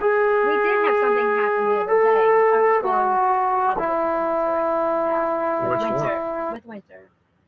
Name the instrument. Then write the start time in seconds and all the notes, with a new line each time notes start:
trombone
0.00 G#4
1.87 A4
2.82 F#4
3.78 E4